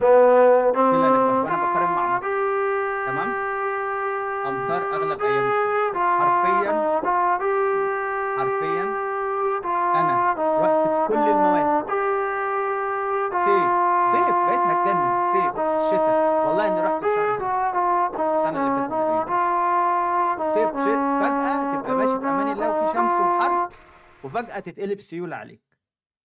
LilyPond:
\new Staff \with { instrumentName = "trombone" } { \time 4/4 \tempo 4 = 81 b4 c'4 f'4 g'4~ | g'2. gis'4 | f'4 dis'8 f'8 g'2~ | g'4 f'4 dis'4 d'4 |
g'2 f'2~ | f'4 dis'2 gis'8 fis'8 | f'8 dis'8 cis'8 dis'8 f'4. dis'8 | cis'4. c'8 cis'8 dis'8 f'4 | }